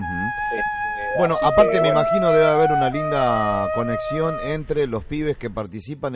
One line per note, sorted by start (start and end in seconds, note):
0.00 1.26 G#5
1.27 1.68 D#5
1.68 2.50 E5
2.50 2.91 F#5
2.91 4.59 D#5